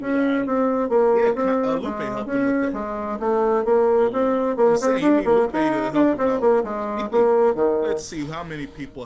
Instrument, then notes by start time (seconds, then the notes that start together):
bassoon
0.00 C#4
0.46 C4
0.89 A#3
1.34 C4
1.83 G#3
2.25 C#4
2.73 G#3
3.19 A3
3.65 A#3
4.12 C4
4.56 A#3
4.80 C4
5.00 D4
5.24 A#3
5.53 D#4
5.93 D4
6.17 C4
6.40 A#3
6.63 G#3
7.11 A#3
7.55 D#3